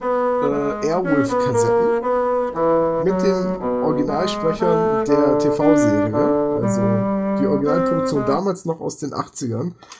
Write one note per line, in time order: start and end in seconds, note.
0.00 0.50 B3
0.50 1.01 G#3
1.03 1.28 C#4
1.28 1.52 B3
1.52 2.01 A#3
2.01 2.52 B3
2.54 3.04 E3
3.08 3.58 F#3
3.59 4.07 B2
4.07 4.57 G#3
4.59 5.06 A3
5.06 5.57 D3
5.59 6.09 D4
6.11 6.60 D3
6.60 7.62 G3
7.64 8.13 C4
8.13 8.39 G#3